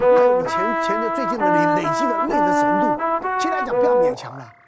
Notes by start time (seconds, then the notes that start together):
0.00 B3
0.45 E4
1.39 D4
1.83 E4
2.31 D4
2.98 E4
3.22 F#4
3.69 B3